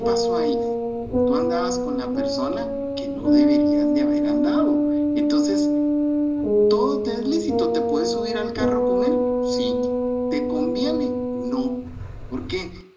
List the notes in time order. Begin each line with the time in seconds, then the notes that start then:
0.00 A#3
1.12 B3
2.14 C#4
3.24 D4
6.43 G#3
7.49 A#3
8.59 B3